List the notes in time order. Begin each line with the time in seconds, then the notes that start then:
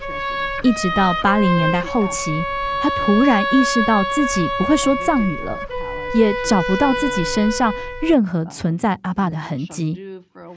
0.00 C#5
0.64 D#5
1.25 C5
1.84 C#5
5.69 B4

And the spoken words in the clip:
一直到八零年代后期，他突然意识到自己不会说藏语了，也找不到自己身上任何存在阿爸的痕迹。